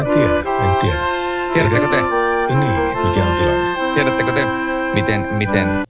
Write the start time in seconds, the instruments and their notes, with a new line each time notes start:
0.00 bassoon D4, clarinet F4, oboe B4, flute D5
0.42 bassoon E4, clarinet G4, oboe C5, flute G5
0.86 clarinet F4, bassoon F4, flute A5
1.47 bassoon E4
1.71 bassoon D4, oboe D5
1.88 bassoon C4
2.09 bassoon A#3, flute G5
2.49 bassoon C4, clarinet E4, oboe C5
2.74 bassoon A#3
2.93 bassoon A3, clarinet F4, flute A5
3.14 bassoon G3
3.36 bassoon F3
3.74 bassoon C4, clarinet E4, flute G5
5.44 bassoon G3, clarinet D4, oboe B4